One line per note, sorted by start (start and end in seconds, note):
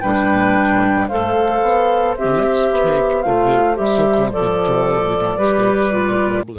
0.00 1.10 G3
0.00 1.09 D4
0.00 1.08 B4
0.00 1.07 G5
1.08 1.61 A3
1.08 2.17 A4
1.08 5.36 C5
1.08 2.15 F5
1.61 2.15 B3
2.17 2.71 C4
2.17 3.24 G4
2.17 3.22 E5
2.71 3.24 B3
3.22 3.78 A3
3.22 3.74 F4
3.22 3.75 F5
3.74 4.32 G3
3.74 4.27 G4
3.74 4.30 E5
4.31 5.37 F3
4.31 5.38 A4
4.31 6.43 D5
5.36 6.43 G3
5.36 5.90 G4
5.36 6.43 B4
5.90 6.43 F4